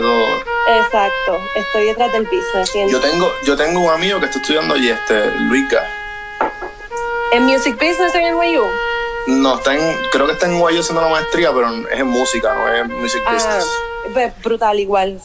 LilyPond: \new Staff \with { instrumentName = "oboe" } { \time 4/4 \tempo 4 = 135 c''4 ais'4 c''4 cis''4~ | cis''8 c''8 ais'4 c''2 | gis'1~ | gis'2.~ gis'8 ais'8~ |
ais'4. c''4 ais'4.~ | ais'4. c''2 ais'8~ | ais'2. c''4 | g'4 c''4 ais'2 | }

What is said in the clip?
todo. Exacto, estoy detrás del business. en- Yo tengo, yo tengo un amigo que está estudiando y este, Luica. En Music Business en NYU. No, está en, creo que está en NYU haciendo la maestría, pero es en música, no es music Ah, business. pues, brutal igual, o